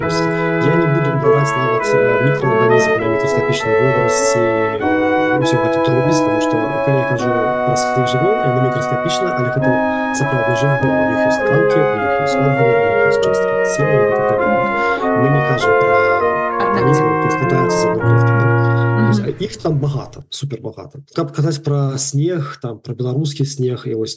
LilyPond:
<<
  \new Staff \with { instrumentName = "trumpet" } { \time 4/4 \tempo 4 = 100 b'2 cis''4 b'4 | cis''8 dis''8 e''2. | fis''4 gis''2. | fis''1 |
gis''2.~ gis''8 fis''8 | f''2 dis''2 | f''4 dis''4 f''4 dis''8 cis''8 | c''2 ais'2 | }
  \new Staff \with { instrumentName = "horn" } { \time 4/4 gis'2 a'4 b'4 | a'4 gis'4 cis''2 | b'2. cis''4 | dis''1~ |
dis''4 cis''4 dis''4 c''4 | cis''2. c''4~ | c''8 ais'8 a'8 ais'8 c''4 ais'4~ | ais'4 a'4 f'2 | }
  \new Staff \with { instrumentName = "trombone" } { \time 4/4 e'1 | a4 e'4 a'2 | fis'4 e'2. | fis'1 |
dis'4 e'4 dis'4 gis'4~ | gis'4 ais'2 gis'8 fis'8 | f'4 fis'4 f'2 | fis'4 f'8 dis'8 cis'2 | }
  \new Staff \with { instrumentName = "tuba" } { \time 4/4 e2 a4 gis4 | fis4 cis'8 b8 a8 b8 cis'4 | dis'4 e'4 dis'4 cis'4 | b1 |
c'4 cis'4 c'4 gis4 | cis'8 c'8 ais8 gis8 fis4 gis4 | cis'4 c'8 ais8 a4 ais4 | dis4 f4 ais,2 | }
>>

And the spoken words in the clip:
Вось я не буду браць нават мікраарганізмы мікраскапічнай водрасці ўсё гэта дробіць тому что калі я кажу пра сваіх жывёл яны мікраскапічна але гэта сапраўдны жывёл. У іх есть тканкі у іх есть органы у іх есть часткі цела і так далей так? Мы не кажам про арганізмы які складаюцца з одной клеткі так? Іх там багата супер багата каб казаць про снег там про беларускі снег і вось